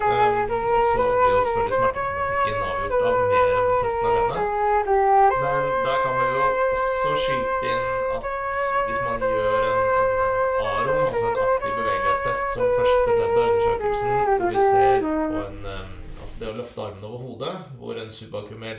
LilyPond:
\new Staff \with { instrumentName = "flute" } { \time 4/4 \tempo 4 = 124 gis'4 ais'4 b'4 ais'8 c''8 | cis''2 b'2 | ais'4 gis'4 g'4 c''4~ | c''1~ |
c''4 cis''2 c''4~ | c''2 cis''8 c''8 ais'8 c''8 | cis''2 b'4 ais'4~ | ais'8 gis'4 g'16 f'16 g'4 dis'4 | }